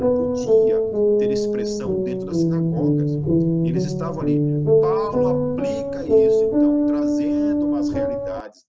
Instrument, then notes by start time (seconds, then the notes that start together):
tuba
0.00 B3
0.46 A3
0.92 G#3
1.85 F#3
2.31 E3
2.76 D3
3.27 E3
3.73 F#3
4.19 D3
4.65 A3
5.13 B3
5.57 C#4
6.09 A3
6.52 D4
7.93 C#4